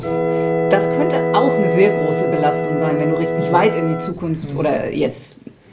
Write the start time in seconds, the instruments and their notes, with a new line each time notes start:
0.00 tuba E3, trombone B3, horn G#4, trumpet E5